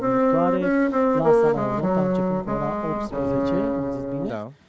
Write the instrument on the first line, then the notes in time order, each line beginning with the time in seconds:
bassoon
0.00 C4
0.60 C#4
0.91 C4
1.23 A#3
1.55 G#3
1.81 F#3
2.46 G#3
3.11 C#3